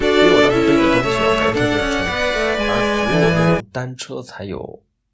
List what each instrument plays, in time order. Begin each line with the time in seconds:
0.00 cello D4, viola F#4, violin A4 D5
0.49 cello C#4, viola E4, violin E5
0.77 violin B4
1.03 cello A3, viola A4, violin C#5
1.54 cello D4, violin D5 F#5
1.79 cello C#4
2.06 cello B3, viola B4
2.33 cello A3
2.57 cello G#3, violin G#5
3.10 cello E3, viola A4
3.34 viola G#4